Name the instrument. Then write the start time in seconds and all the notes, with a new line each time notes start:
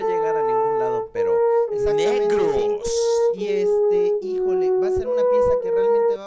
horn
0.00 A4
1.14 A#4
1.68 G#4
2.80 A#4
3.37 G#4
4.21 F#4
5.04 B4
5.60 A#4